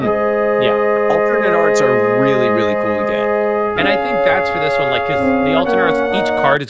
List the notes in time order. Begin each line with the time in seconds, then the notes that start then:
0.00 G#3 G#4 C5 D#5
3.75 C#4 C#5 F5
5.20 C4
5.64 A#3 C#4 F#5
6.10 D#4